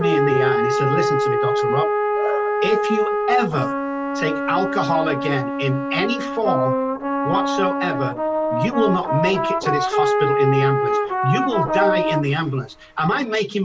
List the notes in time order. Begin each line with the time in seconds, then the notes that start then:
0.00 G#4
3.53 C#4
6.42 C4
6.99 C#4
8.16 D#4
8.70 C#4
9.07 D#4
9.33 E4
9.65 F#4
9.91 G#4
11.09 F#4
11.51 E4
11.66 D#4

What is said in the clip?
me in the eye, and he said, "Listen to me, Doctor Rob. If you ever take alcohol again in any form whatsoever, you will not make it to this hospital in the ambulance. You will die in the ambulance. Am I making